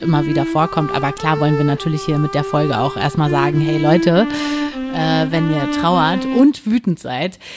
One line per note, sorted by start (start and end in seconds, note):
0.01 0.59 E4
0.59 1.18 G4
1.18 1.76 A4
1.77 3.24 G4
3.25 3.53 F4
3.53 4.11 E4
4.14 4.71 D4
4.71 5.30 C4
5.30 5.87 D4
5.87 6.44 C4